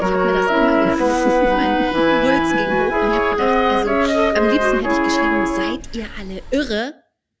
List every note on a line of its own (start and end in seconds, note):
0.00 0.49 F#3
0.00 0.48 F#4
0.00 0.97 A#4
0.00 0.47 C#5
0.47 0.96 C#4
0.47 1.45 E4
0.47 0.95 E5
0.96 1.91 B3
0.96 3.10 B4
0.96 1.94 F#5
1.45 1.93 D#4
1.91 2.88 E3
1.91 2.65 E4
1.91 3.37 G#5
2.67 2.90 F#4
2.89 3.37 E4
2.89 4.11 G#4
3.10 3.35 C#5
3.37 3.84 C4
3.37 3.85 D#5
3.37 3.85 F#5
3.84 4.32 C#4
3.84 4.08 C#5
3.84 4.06 E5
4.06 4.79 D#5
4.06 4.32 D#5
4.13 4.32 A4
4.32 4.82 G#3
4.32 4.56 G#4
4.32 4.82 C5
4.59 4.83 F#4
4.82 5.79 C#3
4.82 5.80 E4
4.82 5.79 G#4
4.82 5.79 C#5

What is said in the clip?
Ich habe mir das immer wieder angeguckt und mein Puls ging hoch und ich habe gedacht, also am liebsten hätte ich geschrieben, seid ihr alle irre?